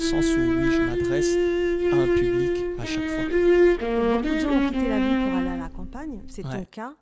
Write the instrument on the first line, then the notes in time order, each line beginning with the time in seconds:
viola
0.00 E4
0.91 F4
2.83 D#4
3.31 F4
3.80 A#3
4.24 D#4
4.49 C#4
4.72 C4